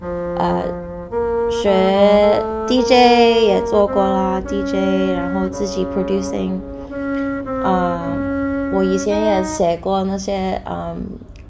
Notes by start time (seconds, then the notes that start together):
0.00 F3
1.10 A#3
1.64 A3
1.92 G3
2.20 A3
2.75 A#3
3.86 C4
4.43 C#4
5.50 C#3
6.89 C#4
7.44 C4
7.98 C#4
9.08 D#4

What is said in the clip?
呃 学 DJ 也做过啦，DJ，然后自己 producing，啊。我以前也写过那些嗯